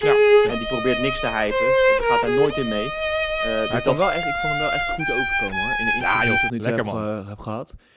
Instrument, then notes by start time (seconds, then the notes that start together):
violin
0.01 G#4
0.49 D#5
1.49 C5
1.99 A#4
2.25 G#4
2.49 D#5
4.00 F5
4.99 G5
5.51 G#5
6.00 G5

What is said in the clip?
Ja, ja. En die probeert niks te hypen. Eh, Die gaat daar nooit in mee. Eh, dus Hij dat, wel echt, ik vond hem wel echt goed overkomen hoor. In de interviews die joh, ik tot nu toe lekker, heb, ge- heb gehad.